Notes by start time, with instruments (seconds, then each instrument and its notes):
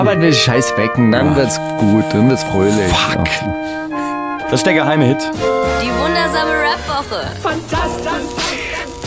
0.00 tuba G3, trombone G4, horn A#4, trumpet D#5
0.22 tuba A3
0.47 tuba A#3, trombone F4, trumpet D5
0.96 tuba D#3, trombone D#4, trumpet D#5
1.22 trumpet G5
3.42 tuba D#4
3.90 tuba D4, trombone F4, trumpet G#5
4.37 tuba D#4, trombone D#4, trumpet G5
5.37 tuba A3, trombone C4, horn C5, trumpet F5
5.83 tuba F3, trombone F4, trumpet D#5
5.90 horn A#4
6.11 horn A4
6.30 tuba A#3, horn A#4, trumpet D5